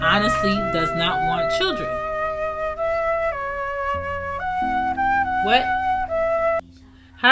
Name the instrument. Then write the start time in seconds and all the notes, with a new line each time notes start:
flute
0.00 D#5
0.54 E5
1.08 F#5
1.35 E5
1.66 D#5
2.76 E5
3.31 C#5
4.39 F#5
4.96 G5
5.24 F#5
6.08 E5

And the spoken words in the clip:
honestly does not want children. What? How